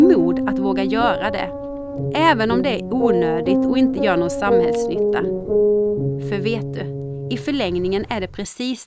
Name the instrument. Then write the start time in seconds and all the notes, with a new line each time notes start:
tuba
0.00 C4
0.99 C#4
1.97 C#3
2.49 F#3
2.99 A#3
3.45 C4
3.96 C#4
4.46 A#3
4.94 G#3
5.20 F#3
5.47 G#3
5.97 C#3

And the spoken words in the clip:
mod att våga göra det. Även om det är onödigt och inte gör någon samhällsnytta. För vet du, i förlängningen är det precis